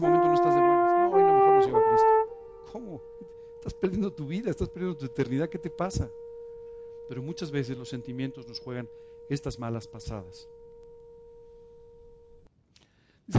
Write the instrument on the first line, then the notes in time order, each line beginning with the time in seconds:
horn
0.02 F4
1.11 G4
1.72 A4
2.27 A#4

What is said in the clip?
momento no estás de buenas. No, hoy no, mejor no sigo a Cristo. ¿Cómo? Estás perdiendo tu vida, estás perdiendo tu eternidad, ¿qué te pasa? Pero muchas veces los sentimientos nos juegan estas malas pasadas. Dice